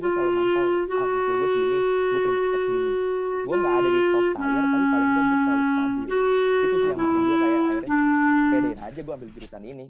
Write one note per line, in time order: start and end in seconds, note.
0.00 0.87 F4
0.87 3.48 F#4
3.49 4.36 F4
4.36 6.07 C#4
6.07 6.94 F#4
6.94 7.81 E4
7.86 8.73 D4